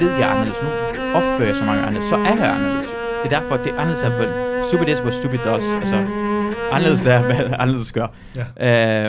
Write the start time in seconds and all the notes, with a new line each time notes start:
0.00 C4
0.47 A#3
0.97 C4
1.41 C#4
1.93 G#3
2.37 C#4
2.84 A#3
3.32 B3
5.35 A#3
5.57 G#3
5.82 G3
6.06 G#3
6.52 A#3
6.74 F#3
7.04 B3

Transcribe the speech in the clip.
ved, jeg er anderledes, nu opfører jeg så mange anderledes, så er jeg anderledes jo. Det er derfor, det er anderledes, mm. for stupid is what stupid does, altså anderledes er, hvad anderledes gør. Ja.